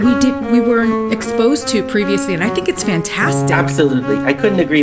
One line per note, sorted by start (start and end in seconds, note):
0.02 0.42 C#4
0.42 0.81 A#3
0.81 1.21 A3
1.23 1.60 A#3
1.60 1.99 C4
1.99 2.39 C#4
2.40 2.80 F#3
2.82 3.21 G#3
3.21 4.01 C#3
4.01 4.37 C#4
4.37 4.77 C4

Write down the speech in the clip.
we did we weren't exposed to previously and i think it's fantastic. Absolutely. I couldn't agree